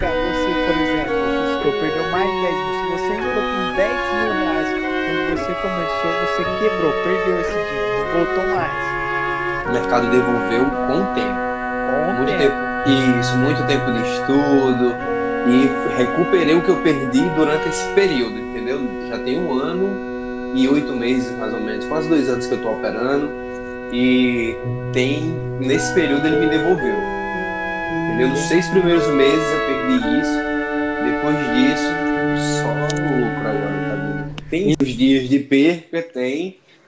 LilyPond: <<
  \new Staff \with { instrumentName = "trumpet" } { \time 4/4 \tempo 4 = 56 fis''2 ais''4 gis''4 | fis''4 e''4 dis''2 | cis''4 ais'4 dis''2~ | dis''2 cis''2 |
fis''4 dis''2.~ | dis''1 | fis''4 gis''2 e''4 | fis''1 | }
  \new Staff \with { instrumentName = "oboe" } { \time 4/4 b'4 cis''2 dis''8 cis''8~ | cis''8 c''8 cis''2 c''4 | gis'4 fis'2.~ | fis'1 |
ais'4 b'2.~ | b'1~ | b'2. cis''4 | a'1 | }
  \new Staff \with { instrumentName = "cello" } { \time 4/4 dis'4 cis'8 fis'2 f'8 | fis'4 gis'4 a'4 gis'8 fis'8 | f'4 cis'4 b2~ | b2 cis'2 |
fis'1~ | fis'1 | dis'4 e'2. | d'2. cis'4 | }
  \new Staff \with { instrumentName = "tuba" } { \time 4/4 b4 ais8 gis16 ais16 fis4 b8 cis'8 | dis'4 cis'4 fis4 gis4 | cis4 fis4 b2 | b,4 b4 ais2 |
fis4 b2.~ | b2. b,4 | b8 a8 g8 fis8 e4 a4 | d'2 d2 | }
>>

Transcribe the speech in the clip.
você, por exemplo, que estou perdeu mais de 10 mil, se você entrou com 10 mil reais quando você começou, você quebrou, perdeu esse dinheiro, não voltou mais. O mercado devolveu com o tempo. Com muito tempo. tempo. Isso, muito tempo de estudo e recuperei o que eu perdi durante esse período, entendeu? Já tem um ano e oito meses, mais ou menos, quase dois anos que eu estou operando e tem nesse período ele me devolveu. Entendeu? Nos seis primeiros meses eu perdi isso. Depois disso, só lucro agora tá vindo. Tem os dias de perca, tem,